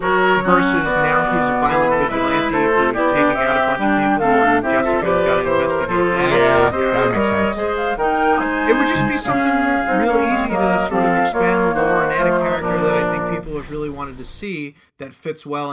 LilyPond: <<
  \new Staff \with { instrumentName = "flute" } { \time 4/4 \tempo 4 = 143 cis''2 d''2 | b'4 e''4 c''4 d''4 | e''4 g''4 f''4 e''4 | d''4 c''2 d''4 |
dis''2~ dis''8 f''8 g''4 | gis''2 f''2~ | f''4 dis''4 f''4 cis''4 | c''2 ais'2 | }
  \new Staff \with { instrumentName = "oboe" } { \time 4/4 ais'4 fis'2. | gis'8 a'8 b'4 a'4 g'4~ | g'2 a'4 g'8 a'8 | b'4 c''8 ais'8 a'4 ais'4 |
c''4 cis''4 c''4 ais'4 | c''2 gis'2 | cis''4 ais'4 a'4 f'4 | fis'4 f'8 dis'8 d'2 | }
  \new Staff \with { instrumentName = "clarinet" } { \time 4/4 fis'4 cis'4 b2~ | b4 e'4. f'8 e'8 d'8 | c'4 d'4 c'8 d'8 e'8 f'8 | g'2 f'2 |
g'8 gis'8 ais'4 gis'4 dis'4~ | dis'2 cis'4. dis'8 | cis'8 c'8 ais4 c'4 ais4~ | ais4 a4 f2 | }
  \new Staff \with { instrumentName = "bassoon" } { \time 4/4 fis2 b4 b,4 | e4 gis4 a4 b4 | c'4 g4 a4 c'4 | f4 e4 f4 ais4 |
c'4 g4 gis4 dis4 | gis2 cis4 cis'8 c'8 | ais8 gis8 fis4 f4 ais4 | dis4 f4 ais,2 | }
>>